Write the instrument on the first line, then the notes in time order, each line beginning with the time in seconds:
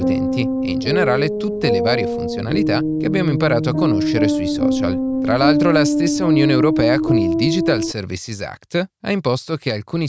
tuba
0.00 C4
0.83 G#3
1.62 A#3
2.48 D#3
3.73 D#4
4.16 D4
4.59 C4
5.39 D4
6.21 D#4
7.06 E4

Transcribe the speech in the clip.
utenti e in generale tutte le varie funzionalità che abbiamo imparato a conoscere sui social. Tra l'altro la stessa Unione Europea con il Digital Services Act ha imposto che alcuni